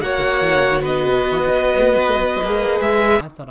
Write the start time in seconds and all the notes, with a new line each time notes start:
0.00 A#3 F#4 C#5 F#5
0.80 B3 B4 D#5
2.42 A#3 G#4
2.80 G#3 E5